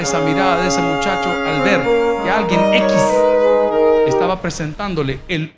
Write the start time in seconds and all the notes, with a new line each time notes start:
0.00 C#3 C#4 G#4 F5
1.25 C#4
1.56 C4
1.83 A#3 A#4
2.17 G#3
2.48 G3 D#4 D#5
2.79 C#5
3.09 G#3 B4
3.38 G#4
3.70 D#3 A#4
4.04 G4